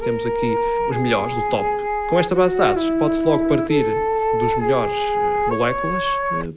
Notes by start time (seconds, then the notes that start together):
0.00 A#4
0.91 G#4
2.31 F#4
2.76 E4
3.69 A4
4.60 G#4
5.50 C#5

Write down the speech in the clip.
temos aqui os melhores, do top. Com esta base de dados, pode-se logo partir dos melhores eh, moléculas eh,